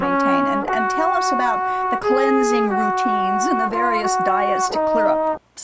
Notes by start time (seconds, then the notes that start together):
0.00 C#4
0.68 F#4
2.03 G#4
2.70 F#4
3.71 F4
4.03 F#4
4.73 D#4